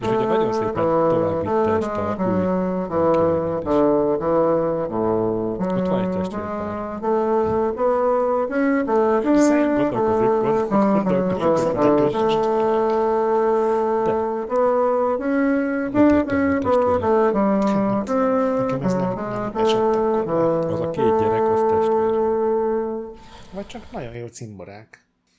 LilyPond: \new Staff \with { instrumentName = "bassoon" } { \time 4/4 \tempo 4 = 83 a4 e4 a8 gis8 fis4 | e4 d8. e4 a,4 fis16~ | fis8. gis4 a4 b4 cis'16~ | cis'16 a8 d'4 a4 g8 fis8 e16~ |
e16 d8 a2.~ a16 | b4 cis'4 d'8 cis'8 b8 a8 | g4 c'4 fis8 gis8 a4 | e4 a2. | }